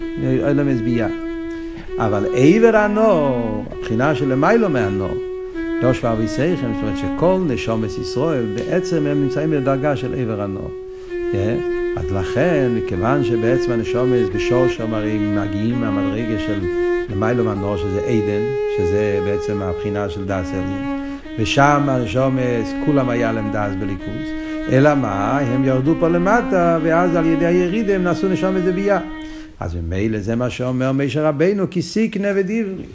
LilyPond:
\new Staff \with { instrumentName = "viola" } { \time 4/4 \tempo 4 = 65 e'2 fis'4 b4 | fis'2 e'8 dis'8 cis'4 | fis'1 | f'4 fis'4 f'4 fis'8 f'8 |
dis'4 cis'8 dis'8 f'8 fis'8 gis'4~ | gis'2 cis'4 dis'4 | cis'2 dis'4 cis'4 | c'4 cis'4 dis'2 | }